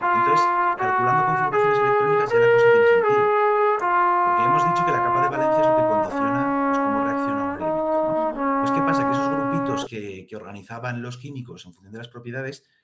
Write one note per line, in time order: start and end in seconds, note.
0.01 0.77 F4
0.78 1.52 F#4
1.52 2.28 G#4
2.30 3.03 A#4
3.03 3.79 G#4
3.80 5.32 F4
5.33 6.09 D#4
6.09 7.59 C#4
7.59 8.34 D#4
8.34 9.86 C#4